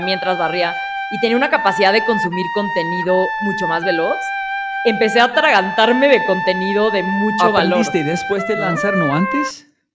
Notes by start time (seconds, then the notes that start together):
0.00 G5
1.53 A5
2.31 A#5
3.07 A5
3.81 G5
5.32 A5
7.58 G5
8.37 E5
8.75 D5
9.11 C5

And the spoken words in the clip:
mientras barría, y tenía una capacidad de consumir contenido mucho más veloz, empecé a atragantarme de contenido de mucho valor. ¿Aprendiste después de lanzar, no antes?